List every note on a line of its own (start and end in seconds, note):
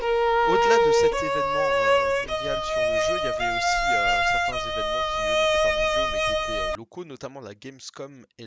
0.00 1.12 A#4
1.12 2.25 C#5
2.28 3.39 D#5
3.39 4.52 F5
4.52 6.75 D#5